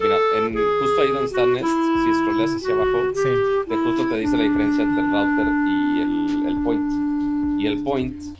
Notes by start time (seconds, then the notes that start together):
0.00 A4
0.53 G#4
1.30 F#4
1.59 E4
2.61 F#4
3.13 G4
3.66 E4
4.19 D4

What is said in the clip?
Mira, en, justo ahí donde está Nest, si scrolleas hacia abajo, sí. te, justo te dice la diferencia entre el router y el, el point. Y el point